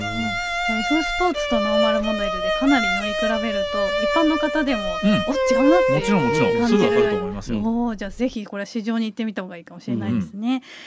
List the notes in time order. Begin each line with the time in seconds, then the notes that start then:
0.00 F5
1.34 D5
2.03 D#5
2.67 F5
3.00 D#5
3.32 D5
4.67 D#5
5.33 C5
5.99 A#4
6.66 G#4